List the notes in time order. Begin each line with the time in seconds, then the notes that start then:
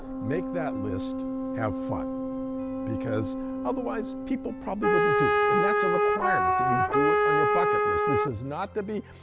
0.00 C4
4.82 G#4
6.21 F#4
6.92 G#4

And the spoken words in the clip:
Make that list, have fun. Because otherwise, people probably wouldn't do it. And that's a requirement that you do it on your bucket list. This is not to be